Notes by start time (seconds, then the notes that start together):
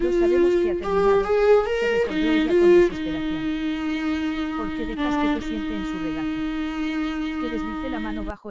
0.00 F4
0.82 G4
1.24 G#4
1.66 A#4
2.09 D#4
2.48 F4
2.91 D#4
4.97 D4
5.41 D#4